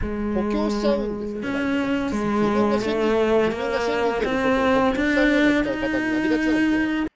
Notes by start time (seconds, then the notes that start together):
0.01 G#3
1.42 C#4
2.11 G#3
2.81 A3
3.51 A#3
4.24 C4
4.95 D4
5.64 D#4